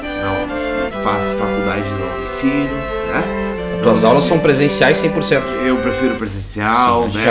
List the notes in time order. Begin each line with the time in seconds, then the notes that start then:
0.00 B3 D4 D5 G5
0.48 A3 C5 F5
0.90 G3 G4 B4 E5
1.37 F5
1.77 C4 C5 E5
2.23 B3
2.66 A3 A4
3.13 G3
3.56 F3 D5
4.44 G3 G4 B4
5.31 C4 C5 E5
5.75 F#5